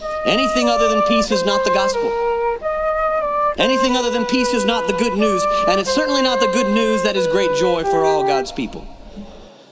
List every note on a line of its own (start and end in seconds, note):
0.00 0.61 D#5
0.61 1.26 D5
1.29 1.93 C5
1.93 2.58 A#4
2.61 3.21 D#5
3.21 3.54 D5
3.58 3.87 C5
3.87 5.18 B4
5.18 5.84 D5
5.85 7.14 C5
7.14 7.79 B4
7.82 8.47 G4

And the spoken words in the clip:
Anything other than peace is not the gospel. Anything other than peace is not the good news, and it's certainly not the good news that is great joy for all God's people.